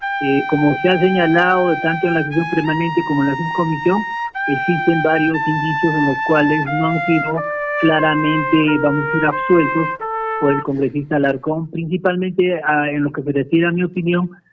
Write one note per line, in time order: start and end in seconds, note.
0.00 2.31 G5
2.31 2.64 G#5
2.64 4.31 A#5
4.33 5.33 G5
5.33 6.66 A5
6.66 7.33 F5
7.36 7.98 D5
7.98 8.64 C5
8.67 9.31 A#4
9.31 9.98 C5
10.00 10.67 A4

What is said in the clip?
eh, como se ha señalado tanto en la sesión permanente como en la subcomisión, existen varios indicios en los cuales no han sido claramente, vamos a decir, absueltos por el congresista Alarcón, principalmente ah, en lo que se refiere a mi opinión